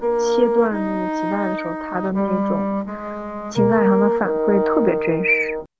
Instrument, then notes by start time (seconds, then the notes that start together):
bassoon
0.00 A#3
0.71 D#4
2.14 G3
2.85 G#3
3.54 A#3
4.22 D#3